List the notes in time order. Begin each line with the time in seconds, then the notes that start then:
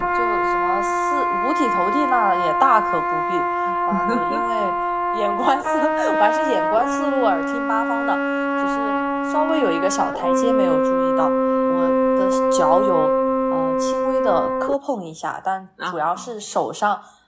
0.00 F4
5.64 D#4
6.78 C#4
10.18 C4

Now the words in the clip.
就什么四五体投地，那也大可不必。嗯，因为眼观四，我还是眼观四路，耳听八方的。只是稍微有一个小台阶没有注意到，我的脚有呃轻微的磕碰一下，但主要是手上